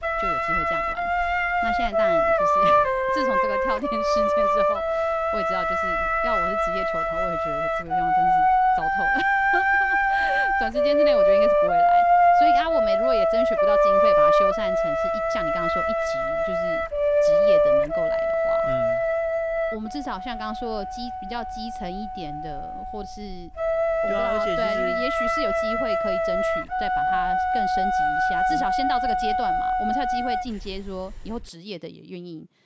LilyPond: \new Staff \with { instrumentName = "flute" } { \time 4/4 \tempo 4 = 63 e''4 f''4 e''8 d''8 c''4 | d''4 e''2.~ | e''16 fis''4 g''2 d''8.~ | d''16 f''4 e''4 d''4 e''8.~ |
e''4.~ e''16 d''4 e''4~ e''16~ | e''8. fis''2.~ fis''16~ | fis''8. e''2.~ e''16 | fis''1 | }